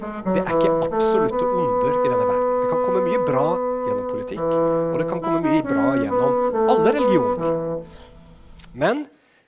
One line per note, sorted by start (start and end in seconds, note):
0.00 0.22 G#3
0.24 0.46 F#3
0.46 0.89 E3
0.90 1.29 A3
1.29 4.31 B3
4.35 5.21 E3
5.21 5.41 E4
5.41 5.63 D#4
5.63 6.06 C#4
6.08 6.51 B3
6.51 6.95 A3
6.96 7.36 B3
7.36 7.80 E3